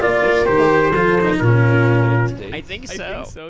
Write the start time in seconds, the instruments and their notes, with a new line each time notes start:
0.00 tuba A#3, cello F4, horn D5, trumpet D5
0.22 horn A#4
0.45 tuba D#3, cello G4, trumpet C5
0.92 tuba F3, cello F4, horn A4
1.20 cello D#4
1.38 tuba A#2, cello C#4, horn F4, trumpet A#4